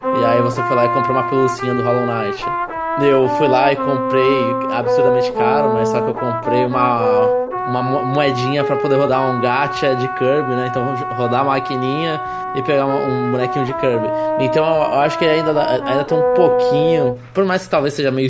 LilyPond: \new Staff \with { instrumentName = "trombone" } { \time 4/4 \tempo 4 = 112 c'4 f'2 g'4~ | g'8 f'8 e'4 d'4 c'4~ | c'4 b4 a4. e'8 | d'8 cis'8 b4 fis'2 |
gis'4 fis'2.~ | fis'1 | gis'4 fis'8 e'8 dis'2 | e'4 dis'8 cis'8 b2 | }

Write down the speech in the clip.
E aí você foi lá e comprou uma pelucinha do Hollow Knight. Eu fui lá e comprei absurdamente caro, mas só que eu comprei uma, uma mo- moedinha pra poder rodar um gacha de Kirby, né? Então rodar a maquininha e pegar uma- um bonequinho de Kirby. Então eu acho que ainda, ainda tem um pouquinho, por mais que talvez seja meio